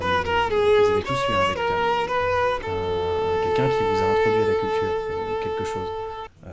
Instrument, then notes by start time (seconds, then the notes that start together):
violin
0.00 B4
0.24 A#4
0.50 G#4
1.05 C#5
1.55 A#4
2.07 B4
2.62 A4